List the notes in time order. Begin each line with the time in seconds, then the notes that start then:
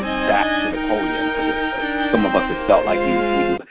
0.00 C4 D#4 D#5 G#5
0.37 D4
0.73 D#4 A#4 G5
1.80 D4
2.15 C4 C5
2.52 A#3
2.84 G#3 F4
2.92 F5